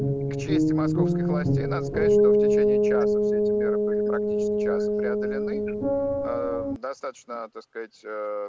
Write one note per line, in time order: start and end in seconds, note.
0.00 0.47 C#3
0.47 0.95 D#3
0.95 1.43 F3
1.45 1.93 C#3
1.94 5.81 G#3
5.81 6.76 C#4